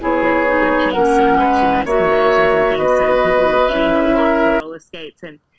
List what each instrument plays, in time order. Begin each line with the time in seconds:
0.00 bassoon B3, clarinet E4, oboe G#4, flute C#5
0.46 clarinet D#4
0.91 bassoon A#3, clarinet C#4, oboe A#4, flute F#5
1.37 bassoon G#3, oboe B4
1.85 bassoon A#3, clarinet F#4, oboe C#5, flute E5
2.77 bassoon B3, oboe B4, flute D#5
3.68 bassoon C#4, clarinet E4, flute E5
4.16 oboe A#4